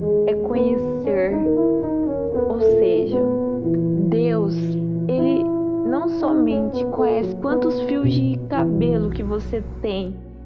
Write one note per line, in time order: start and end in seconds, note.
0.00 0.52 G#3
0.53 1.04 B3
1.04 1.30 C#4
1.32 1.56 D#4
1.56 1.82 E4
1.82 2.06 D#4
2.06 2.32 C#4
2.34 2.58 B3
2.58 3.09 A3
3.11 3.62 B3
3.62 5.17 E3
5.17 6.20 E4
6.20 6.46 D#4
6.49 6.73 C#4
6.73 6.96 B3
6.96 7.21 A3
7.21 7.46 F#3
7.48 8.00 B3
8.02 8.53 B2
8.53 9.05 E3